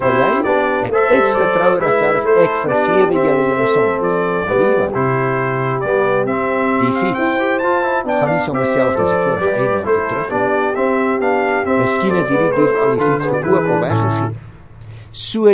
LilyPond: <<
  \new Staff \with { instrumentName = "trumpet" } { \time 4/4 \tempo 4 = 134 c''4 d''4 e''4 d''4 | e''4 c''4 d''4 e''4~ | e''4 d''2 c''4~ | c''4 d''4 e''4. f''8 |
g''4 a''4 g''8 f''8 e''4 | d''2 c''4 d''4 | e''4 f''4 e''4 d''4 | c''4 b'8 c''16 d''16 b'4 a'4 | }
  \new Staff \with { instrumentName = "horn" } { \time 4/4 g'2 c''2 | b'4 a'4 g'2 | a'2 g'2~ | g'1 |
c''2 d''4 c''4~ | c''4 b'4 a'4 g'4~ | g'2. a'8 b'8~ | b'8 a'4 gis'16 fis'16 gis'4 e'4 | }
  \new Staff \with { instrumentName = "trombone" } { \time 4/4 e'4 d'4 a'2 | e'2 d'4 c'4~ | c'2 b4 e'4~ | e'4 b4 c'2~ |
c'8 g'8 f'8 e'8 d'4 g'4 | a'4 g'4 e'4 d'4 | c'4 d'4 c'4. b8 | c'8 e'8 f'8 b8 e'8 d'8 cis'4 | }
  \new Staff \with { instrumentName = "tuba" } { \time 4/4 c'4 b4 a8 g8 fis4 | gis4 a4 b4 c'4 | a4 f4 g4 c4~ | c4 g4 c'2 |
e'4 f'4 b4 c'4 | f4 g4 a4 b4 | c'4 b4 c'4 fis8 gis8 | a4 d4 e4 a,4 | }
>>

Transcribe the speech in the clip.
bely, ek is getrou en regverdig, ek vergewe julle julle sondes. Maar wie wat? Die fiets gaan nie sommer self na sy vorige eienaar toe terug nie. Miskien het hierdie dief al die fiets verkoop of weggegee. So